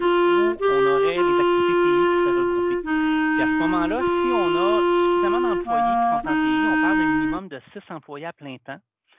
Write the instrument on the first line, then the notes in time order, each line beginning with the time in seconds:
clarinet
0.00 F4
0.59 G4
1.14 F4
2.83 D#4
3.97 F4
5.65 A#3
6.23 D#4